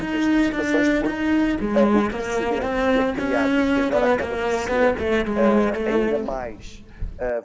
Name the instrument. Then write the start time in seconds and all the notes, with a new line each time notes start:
cello
0.00 D#4
0.52 D4
1.05 D#4
1.60 G#3
2.10 A#3
2.62 C4
3.18 C#4
3.92 B3
4.20 A#3
4.68 B3
4.99 A3
5.25 G#3
5.73 A3